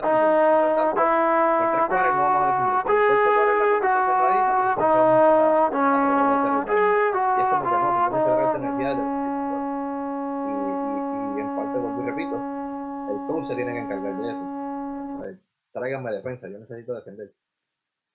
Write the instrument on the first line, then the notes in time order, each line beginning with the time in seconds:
trombone
0.03 D#4
0.96 E4
1.90 F#4
2.87 G#4
3.82 F#4
4.79 D#4
5.71 C#4
6.67 G#4
7.13 F#4
7.64 F4
8.11 D#4
8.57 C#4